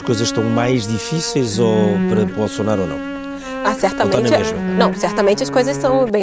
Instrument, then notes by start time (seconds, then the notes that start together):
cello
0.00 C#4
0.75 A#3
1.52 F#3
2.29 C#4
3.41 C4
3.79 C#4
4.18 A3
4.55 F#3
4.94 G#3
5.31 C#3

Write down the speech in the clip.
coisas estão mais difíceis ou para Bolsonaro ou não? Ah, certamente. Ou está na mesma? Não, certamente as coisas são bem